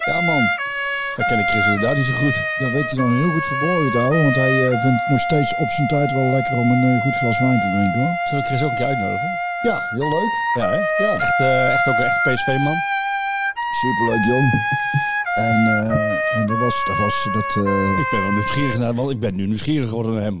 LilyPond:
\new Staff \with { instrumentName = "trumpet" } { \time 4/4 \tempo 4 = 102 f''4 cis''4 f''4 dis''4~ | dis''4 cis''2 dis''4 | f''1~ | f''1~ |
f''4 ais''4 dis''4 f''4~ | f''4 g''2 ais''4 | gis''2 f''4 dis''4 | cis''2 c''2 | }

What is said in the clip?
Ja, man. Dan ken ik Chris inderdaad niet zo goed. Dat weet hij dan heel goed verborgen te houden. Want hij eh, vindt het nog steeds op zijn tijd wel lekker om een eh, goed glas wijn te drinken hoor. Zullen we Chris ook een keer uitnodigen? Ja, heel leuk. Ja, hè? Ja. Echt, eh, echt ook een echt PSV-man. Superleuk jong. En, en dat was, dat was dat. Ik ben wel nieuwsgierig naar, want ik ben nu nieuwsgierig geworden naar hem.